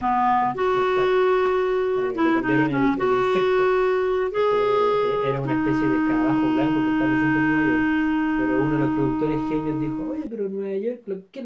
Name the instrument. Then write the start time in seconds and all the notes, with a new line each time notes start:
clarinet
0.01 B3
0.55 F#4
2.15 E4
2.42 D#4
2.69 C#4
2.97 F#4
4.31 G#4
5.44 D#4